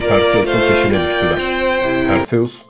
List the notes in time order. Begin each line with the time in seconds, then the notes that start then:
0.00 A#3 F4 A#4 D5
0.44 A3 C5 F5
0.91 A#3 D5 G5
1.37 C4 C5
1.82 C3 E4
2.07 A#4